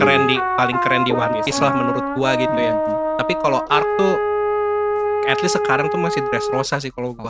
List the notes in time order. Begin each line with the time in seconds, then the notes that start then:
0.00 G#4
0.35 F#4
0.72 F4
1.12 D#4
1.50 C#4
2.22 D#4
3.69 G#4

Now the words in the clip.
keren di paling keren di One One Piece Piece, lah menurut gua gitu ya. Hmm, hmm, Tapi kalau arc tuh at least sekarang tuh masih Dressrosa sih kalau gua.